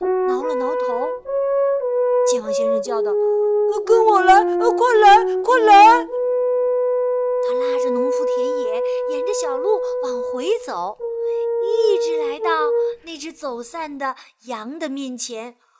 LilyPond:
\new Staff \with { instrumentName = "horn" } { \time 4/4 \tempo 4 = 148 fis'4 b'2 cis''4~ | cis''8 b'4. cis''4 gis'4~ | gis'4. fis'8 f'2 | fis'4. e'4. b'4~ |
b'1~ | b'1~ | b'2. ais'4~ | ais'2~ ais'8 a'8 ais'4 | }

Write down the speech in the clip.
挠了挠头。剑王先生叫道：“呃，跟我来，呃，快来，快来！”他拉着农夫田野，沿着小路往回走，一直来到那只走散的羊的面前。